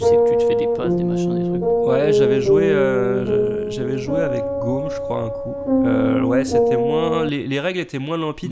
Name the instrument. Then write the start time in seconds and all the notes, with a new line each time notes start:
tuba
0.00 A#3
0.83 F3
1.61 A#3
2.01 G#3
2.44 G3
3.25 G#3
4.07 C#4
5.66 C4
6.50 A#3